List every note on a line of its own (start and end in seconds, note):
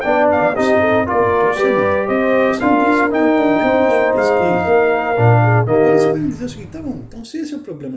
0.00 0.56 B3
0.00 0.54 D4
0.00 0.54 D5
0.00 0.26 G5
0.31 0.55 F5
0.54 1.08 C4
0.54 1.06 D#4
0.54 0.79 G4
0.54 1.07 D#5
0.79 1.05 A4
1.05 1.57 A#3
1.05 1.55 F4
1.05 1.56 A#4
1.05 2.07 D5
1.55 2.08 G3
1.55 2.58 G4
1.55 2.06 B4
2.06 2.60 C4
2.06 2.57 C5
2.06 2.58 D#5
2.59 3.11 D4
2.59 3.10 F4
2.59 3.62 A#4
2.59 3.10 F5
3.10 5.15 D#4
3.10 3.36 D#4
3.10 4.15 G5
3.36 3.62 D4
3.62 3.88 C4
3.62 4.64 C5
3.88 4.14 A#3
4.16 4.39 G#3
4.16 5.66 F5
4.39 4.64 F3
4.64 5.17 A#3
4.64 5.41 A#4
5.16 5.66 A#2
5.16 5.66 D4
5.43 5.68 G#4
5.66 6.18 D#3
5.66 6.17 A#3
5.66 6.21 G4
5.66 6.17 D#5